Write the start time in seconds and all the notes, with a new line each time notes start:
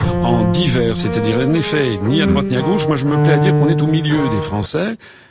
0.02 F3
1.03 A#3
1.53 G#3
2.08 G3
2.58 D#3
3.08 D3
4.13 D#3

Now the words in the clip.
en divers, c'est-à-dire en effet, ni à droite ni à gauche. Moi, je me plais à dire qu'on est au milieu des Français.